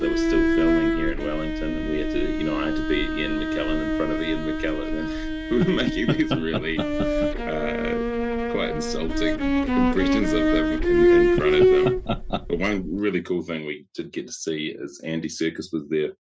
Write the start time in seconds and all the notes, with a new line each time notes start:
0.00 E4
1.18 D#4
6.76 D4
7.37 A#3
9.09 D#4
9.39 C#4
9.66 B3
9.97 C#4
10.21 D#4
10.83 F4
11.40 F#4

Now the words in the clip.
They were still filming here in Wellington, and we had to, you know, I had to be Ian McKellen in front of Ian McKellen, and we were making these really uh, quite insulting impressions of them in, in front of them. but one really cool thing we did get to see is Andy Serkis was there,